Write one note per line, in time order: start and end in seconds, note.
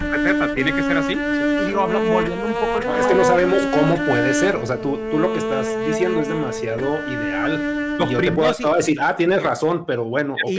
0.00 0.57 D4
0.58 1.14 C#4
1.14 1.71 D4
1.71 2.26 A3
2.26 2.82 A#3
2.82 3.39 B3
3.40 3.96 C#4
3.96 4.52 D4
4.52 6.78 A3
6.80 8.36 D4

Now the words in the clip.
¿Tiene que ser así? Y digo, volviendo un poco el no, Es que no sabemos cómo puede ser, o sea, tú, tú lo que estás diciendo es demasiado ideal. y yo te puedo decir, ah, tienes razón, pero bueno,